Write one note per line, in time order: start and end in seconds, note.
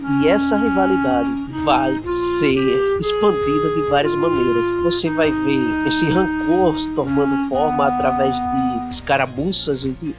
0.00 1.50 C#4
1.50 2.00 D#4
2.04 2.53 F4
2.53 3.00 G4
3.00 4.00 G#4
4.01 5.01 F4
5.03 7.02 D#4
7.02 7.50 C#4
7.50 9.00 B3